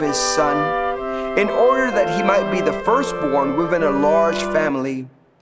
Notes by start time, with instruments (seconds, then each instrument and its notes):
0.00 bassoon B3, clarinet G4, oboe D5, flute G5
0.49 flute F5
0.95 bassoon C4, oboe C5, flute E5
1.44 bassoon B3
1.90 bassoon A3, clarinet F4, flute F5
2.34 bassoon G3, clarinet G4, flute E5
2.83 bassoon F3, clarinet A4, flute D5
3.76 bassoon G3, clarinet G4, oboe B4
4.25 clarinet F4